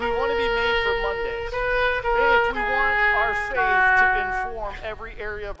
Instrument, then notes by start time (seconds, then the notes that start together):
oboe
0.00 A#4
1.51 B4
2.03 A#4
2.54 G#4
3.55 F#4